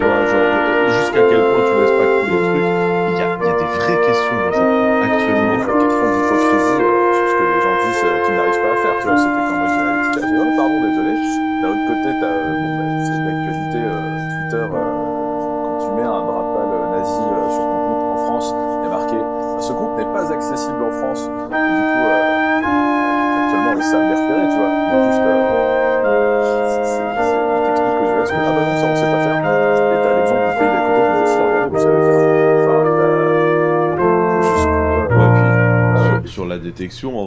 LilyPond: <<
  \new Staff \with { instrumentName = "trumpet" } { \time 4/4 \tempo 4 = 53 ais'4 f''2 d''4 | dis''4 d''4 c''2 | f''4 g''2.~ | g''4 f''2.~ |
f''2. g''4 | gis''4 g''2 f''4~ | f''4 g''4 f''2 | dis''4 d''4 c''4 ais'4 | }
  \new Staff \with { instrumentName = "horn" } { \time 4/4 f'4. g'8 a'4 ais'4~ | ais'8 a'8 ais'2 a'4 | ais'1~ | ais'1~ |
ais'1~ | ais'2 c''2 | ais'2 c''4 ais'8 gis'8 | g'4 f'4. dis'8 d'4 | }
  \new Staff \with { instrumentName = "trombone" } { \time 4/4 d'4 c'4 f'2 | dis'4 f'2.~ | f'4 dis'2.~ | dis'4 d'2.~ |
d'2. dis'4 | f'4 dis'2. | d'4 dis'2 d'4 | ais2 a4 f4 | }
  \new Staff \with { instrumentName = "tuba" } { \time 4/4 ais4 a4 f4 ais4 | c'4 d'8 dis'8 f'2 | d'4 dis'2 dis4~ | dis4 ais2.~ |
ais2. dis'4 | d'4 dis'8 d'8 c'8 ais8 gis4 | ais4 dis4 gis4 ais4 | dis2 f8 dis,8 ais,4 | }
>>